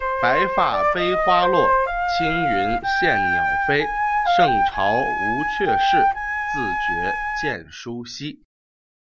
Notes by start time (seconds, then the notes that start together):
0.00 C5
0.71 D5
0.96 D#5
1.41 C5
1.86 F5
2.82 G5
3.79 G#5
4.26 F5
4.46 G5
4.72 G#5
5.66 G5
6.14 G#5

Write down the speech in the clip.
白发悲花落，青云羡鸟飞。圣朝无阙事，自觉见书稀。